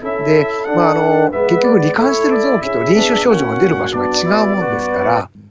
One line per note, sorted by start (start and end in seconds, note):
0.00 0.66 C#4
0.00 0.66 E4
0.00 1.30 A4
0.00 0.64 E5
0.64 1.32 D4
0.64 1.29 F#5
1.30 1.96 G#3
1.30 1.97 B3
1.30 1.96 B4
1.30 1.63 E5
1.63 1.96 D5
1.96 2.62 A3
1.96 2.94 E4
1.96 2.61 A4
1.96 2.31 C#5
2.31 2.61 D5
2.61 2.94 C#4
2.61 3.27 G#4
2.61 3.26 E5
2.94 3.27 B3
2.94 3.27 D4
3.27 3.93 A#3
3.27 3.92 C#4
3.27 4.57 F#4
3.27 3.92 F#5
3.92 5.21 B3
3.92 4.24 D4
3.92 5.21 D5
4.24 4.57 E4
4.59 5.21 F#4
4.59 5.21 B4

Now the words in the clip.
で、まあ、あの、結局、罹患している臓器と臨床症状が出る場所が違うもんですから、